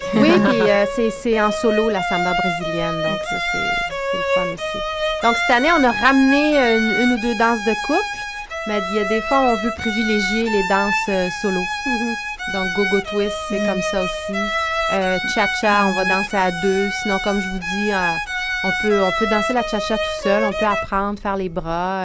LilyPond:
\new Staff \with { instrumentName = "violin" } { \time 4/4 \tempo 4 = 92 cis''2 dis''4 f''4 | dis''4 f''4 cis''4 dis''4 | f''8 fis''8 gis''4 fis''4 gis''4~ | gis''4 e''2 fis''4 |
a''4 gis''2 fis''4 | dis''2 e''4 fis''4 | gis''4 fis''2 gis''4 | fis''4 e''4 dis''4 cis''8 dis''16 e''16 | }